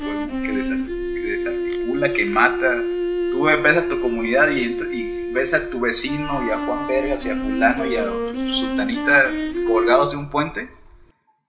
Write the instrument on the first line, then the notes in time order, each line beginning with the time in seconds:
viola
0.00 D4
0.29 C4
0.87 F4
6.04 D4
7.21 C4
7.78 A#3
8.34 C4
8.93 D4
9.25 D#4
9.53 F4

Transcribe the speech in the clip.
pues, ¿no? que, desas- que desarticula, que mata. Tú ves a tu comunidad y, y ves a tu vecino y a Juan Vergas y a fulano y a su, Sutanita colgados de un puente